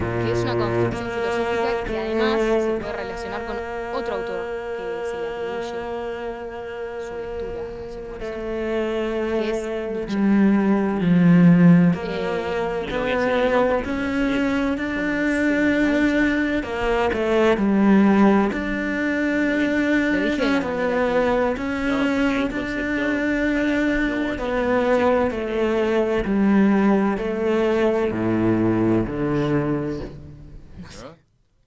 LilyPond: \new Staff \with { instrumentName = "cello" } { \time 4/4 \tempo 4 = 64 ais,4 ais4 a4 ais4~ | ais1~ | ais8. a2 g4 f16~ | f8. ais4 b4 cis'4 d'16~ |
d'4.~ d'16 ais8 a8 g4 d'16~ | d'4.~ d'16 cis'16 b4 cis'4 | d'2 b4 a4 | g4 a4 a,4 d4 | }